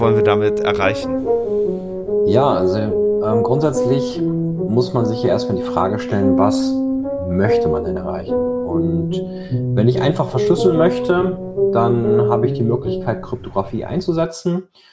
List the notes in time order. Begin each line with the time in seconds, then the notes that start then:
0.00 G#3
0.81 C#4
1.02 C4
1.25 A#3
1.45 G#3
1.65 F#3
2.06 G#3
2.49 C#4
2.88 G#3
3.29 A#3
3.73 B3
4.15 E3
4.57 F#3
4.97 B3
6.20 C4
7.02 C#4
7.45 A#3
7.85 F#3
8.28 B3
8.69 E3
9.10 F#3
9.50 B2
9.93 F#3
10.33 G#3
10.57 A#3
10.74 B3
11.19 F#3
11.55 G3
12.03 G#3
12.42 C#3
12.84 F#3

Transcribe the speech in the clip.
wollen wir damit erreichen? Ja, also ähm, grundsätzlich muss man sich ja erstmal die Frage stellen, was möchte man denn erreichen? Und wenn ich einfach verschlüsseln möchte, dann habe ich die Möglichkeit, Kryptographie einzusetzen.